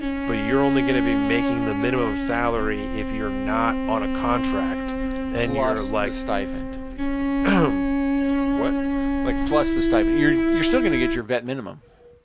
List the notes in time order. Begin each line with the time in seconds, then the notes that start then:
0.00 C#4
2.55 C4
6.97 C#4
9.50 E4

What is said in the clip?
But you're only going to be making the minimum salary if you're not on a contract, and plus you're like, the stipend, what? like plus the stipend. You're you're still going to get your vet minimum